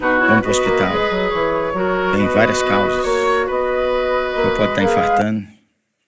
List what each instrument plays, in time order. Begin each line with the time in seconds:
0.00 bassoon B2, clarinet D#4, oboe F#4, flute B4
0.19 clarinet E4, flute C#5
0.41 bassoon B3, clarinet F#4, oboe B4, flute D#5
0.64 bassoon A#3
0.87 bassoon G#3, clarinet G#4
1.10 bassoon F#3
1.29 bassoon E3, flute C#5
1.73 bassoon F#3, clarinet F#4, oboe A#4
2.17 bassoon B2, oboe B4, flute D#5
2.62 bassoon B3
3.02 bassoon A#3, oboe C#5, flute C#5
3.46 bassoon B3, oboe B4, flute D#5
4.35 bassoon A#3
4.58 bassoon G#3
4.78 bassoon A#3, clarinet G#4, flute F5
4.99 bassoon G#3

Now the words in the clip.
vamos para o hospital. Tem várias causas. O senhor pode estar infartando,